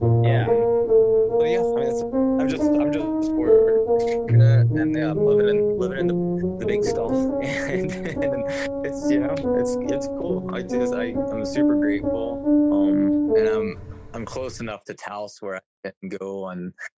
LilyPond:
\new Staff \with { instrumentName = "tuba" } { \time 4/4 \tempo 4 = 140 ais,4 ais4 a4 ais4~ | ais4 c'4 d'4 dis'4 | a4 ais4 ais,4 dis4 | gis4. fis8 f4 fis8 gis8 |
ais8 c'8 cis'4 fis4 cis'4~ | cis'4 d'8 cis'8 b4 cis'4 | fis4 b4 cis'4 d'4 | cis'4 d'2 a4 | }